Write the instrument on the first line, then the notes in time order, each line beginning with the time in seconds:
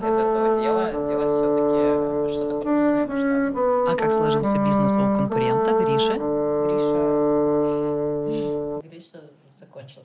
bassoon
0.00 A3
0.91 D3
2.64 D4
3.07 C#4
3.54 B3
3.97 A3
4.41 G3
5.29 A3
6.17 D3